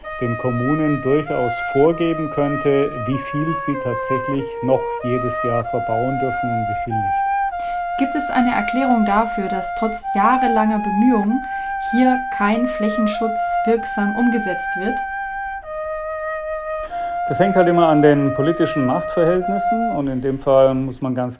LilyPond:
\new Staff \with { instrumentName = "flute" } { \time 4/4 \tempo 4 = 96 dis''2 f''4 dis''4~ | dis''4 cis''4 c''4 ais'4 | dis''4 f''2 g''4 | f''1 |
g''4 gis''4 g''2 | dis''4 f''4 g''2~ | g''4 dis''2 f''4~ | f''4 dis''2 f''4 | }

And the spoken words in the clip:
den Kommunen durchaus vorgeben könnte, wie viel sie tatsächlich noch jedes Jahr verbauen dürfen und wie viel nicht. Gibt es eine Erklärung dafür, dass trotz jahrelanger Bemühungen hier kein Flächenschutz wirksam umgesetzt wird? Das hängt halt immer an den politischen Machtverhältnissen und in dem Fall muss man ganz